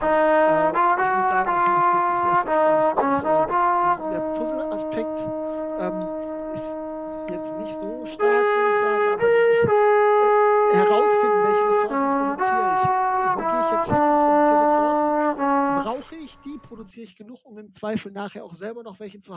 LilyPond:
\new Staff \with { instrumentName = "trombone" } { \time 4/4 \tempo 4 = 121 dis'4. f'8 fis'4 f'4~ | f'4 dis'4 cis'8 dis'8 f'4 | dis'1~ | dis'1~ |
dis'8 gis'2 ais'4 gis'8~ | gis'1 | cis'4 fis'2 e'4 | d'2. cis'4 | }